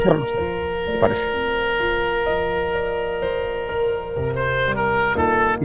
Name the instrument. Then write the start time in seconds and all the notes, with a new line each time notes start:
oboe
0.00 A#4
4.35 C5
4.75 A#4
5.16 A4